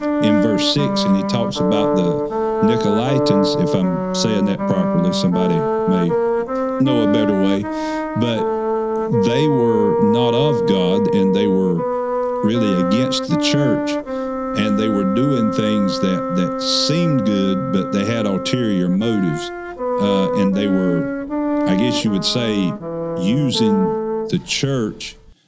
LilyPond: \new Staff \with { instrumentName = "bassoon" } { \time 4/4 \tempo 4 = 79 d'4 g4 d4 a4 | d4 fis4 g4 a4 | ais8 c'8 d'4 dis'4 a4 | ais2.~ ais8 b8~ |
b8 c'4 d'4 c'4.~ | c'1~ | c'4 f'4 b4 cis'4 | d'4 gis4 e4 a4 | }